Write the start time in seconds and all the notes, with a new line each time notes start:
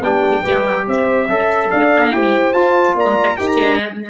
0.00 B3 D4 G4 G5
0.42 G3 G4 B4
0.87 C4 C5 E5
1.27 C#4 A4 E5
1.70 D4 D5 F5
2.11 E4 G4 C5 G5
2.53 F4 A5
2.94 A#3 D5 A#5
3.36 D#4 G4 A#4 G5
3.47 A#5
3.60 D4